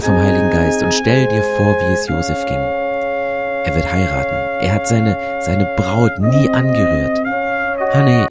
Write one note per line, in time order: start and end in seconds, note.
0.00 1.05 C4
0.00 1.01 D#4
0.00 1.03 G#4
0.00 2.07 G#5
1.01 2.08 G#3
1.01 7.73 G#4
1.01 2.09 C5
2.07 6.22 C#4
2.07 6.20 C#5
2.07 6.21 F5
6.20 7.26 C4
6.20 7.23 D#5
6.20 7.24 D#5
7.24 8.28 C#4
7.24 8.28 C#5
7.24 7.76 F5
7.77 8.28 F#4
7.77 8.28 D#5